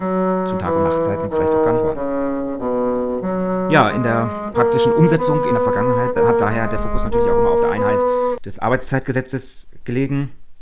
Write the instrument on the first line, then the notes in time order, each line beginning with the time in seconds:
bassoon
0.00 F#3
0.63 E3
1.30 D#3
1.94 C#3
2.58 B2
3.21 F#3
3.87 G#3
4.53 A#3
5.17 B3
6.14 A#3
6.48 G#3
7.10 A#3
7.74 B3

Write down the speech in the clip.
zu Tag- und Nachtzeiten vielleicht auch gar nicht wollen. Ja, in der praktischen Umsetzung in der Vergangenheit hat daher der Fokus natürlich auch immer auf der Einheit des Arbeitszeitgesetzes gelegen,